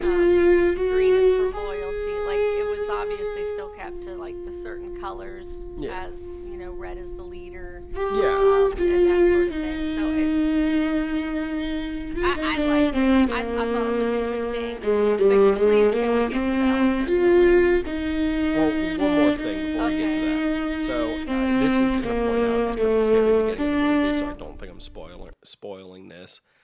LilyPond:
\new Staff \with { instrumentName = "viola" } { \time 4/4 \tempo 4 = 79 f'4 fis'4 gis'2~ | gis'4 f'2.~ | f'2~ f'8 g'4 f'8~ | f'8 dis'2.~ dis'8 |
f'16 dis'16 d'8 c'8 ais2 gis8 | g8 gis8 ais8 c'4 f'4 dis'8~ | dis'4 d'8 dis'2~ dis'8 | c'4 ais4 a4 d'4 | }